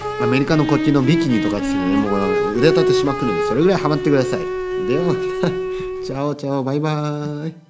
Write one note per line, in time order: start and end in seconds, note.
0.00 0.49 G#4
0.50 1.01 D#4
1.03 1.28 E4
1.28 1.54 D#4
1.57 2.05 C#4
2.05 2.55 G#4
2.55 3.06 F#4
3.06 3.57 G#4
3.59 6.15 F#4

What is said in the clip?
アメリカの国旗のビキニとかつけてねもう腕立てしまくるんでそれぐらいハマってください。ではまた。チャオチャオバイバーイ。